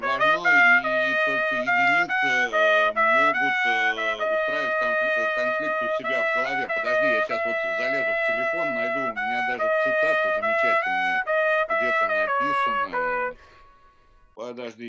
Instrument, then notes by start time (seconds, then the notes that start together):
trumpet
0.01 C#5
0.19 D#5
0.44 F5
0.83 D#5
1.66 F5
2.08 F#5
2.52 D#5
2.95 E5
3.33 F#5
3.96 E5
4.19 D#5
6.03 E5
6.45 F#5
6.68 E5
6.85 D#5
7.29 E5
9.15 F#5
9.58 D#5
10.41 E5
10.82 F#5
11.25 D#5
11.68 E5
12.08 D#5
12.27 C#5
12.92 B4